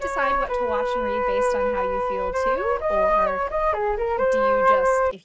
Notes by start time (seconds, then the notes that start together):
0.00 C#5
0.48 B4
2.33 C5
2.55 C#5
2.80 D#5
3.26 C#5
3.50 D#5
3.73 G#4
3.97 A#4
4.18 C5